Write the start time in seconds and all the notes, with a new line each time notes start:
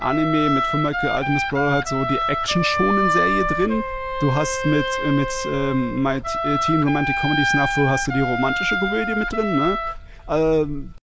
0.00 E5
0.91 F5
1.20 G5
1.54 F5
1.85 E5
2.47 D5
3.68 C5
6.23 E5
6.86 G5
8.09 F5
9.32 E5